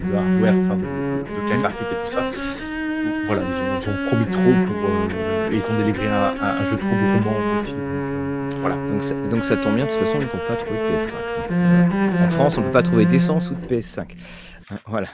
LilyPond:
\new Staff \with { instrumentName = "cello" } { \time 4/4 \tempo 4 = 141 fis2 cis4 gis4 | ais4 c'8 cis'8 dis'2 | c'4 cis'4 fis4 gis4 | a4 ais4 c'4 cis'4 |
g4 gis4 cis2~ | cis2 cis'4 a4 | ais4 a4 ais4 f4 | g8 f8 e8 c8 f2 | }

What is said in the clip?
de hardware, enfin de, de, de cas Mm. graphiques et tout ça, voilà, ils ont, ils ont promis trop pour euh, et ils ont délivré un, un- un jeu trop gourmand aussi. Donc euh, voilà. Donc ça, donc ça tombe bien, de toute façon, vu qu'on ne peut pas trouver de PS5. Donc, euh, ouais. En France, on ne peut pas trouver d'essence ou de PS5. Hein, Voilà.